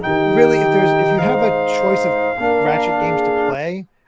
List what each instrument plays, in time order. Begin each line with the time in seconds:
0.00 trombone D#4, horn G4, trumpet G5
0.06 tuba D#3
1.18 tuba G#3, horn C5, trumpet F5
2.37 tuba A#3, trombone D4, horn A#4
2.97 horn G#4